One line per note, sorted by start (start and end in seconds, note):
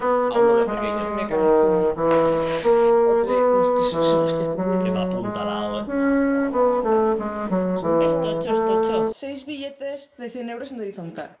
0.00 0.31 B3
0.33 0.66 A#3
0.66 1.29 G#3
1.29 1.94 D#3
1.95 2.61 E3
2.62 3.26 A#3
3.26 3.91 B3
3.91 4.56 E3
4.56 5.21 F#3
5.21 5.86 G#3
5.86 6.51 C#4
6.51 6.82 B3
6.82 7.15 A3
7.19 7.49 G#3
7.49 7.81 F#3
7.81 8.45 E3
8.45 9.11 A3